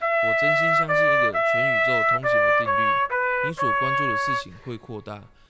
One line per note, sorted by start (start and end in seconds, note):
0.00 0.87 E5
0.87 1.32 D5
1.33 2.22 E5
2.23 2.65 D5
2.65 3.09 C#5
3.10 3.54 B4
3.57 4.46 C#5